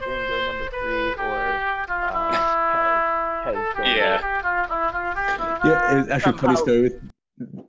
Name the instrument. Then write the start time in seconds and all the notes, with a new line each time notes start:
oboe
0.00 C5
0.72 B4
1.17 G4
1.87 F4
2.13 E4
3.53 A4
3.74 G4
3.98 A4
4.21 G4
4.43 F4
4.69 E4
4.91 F4
5.15 G4
5.38 E4
5.58 F4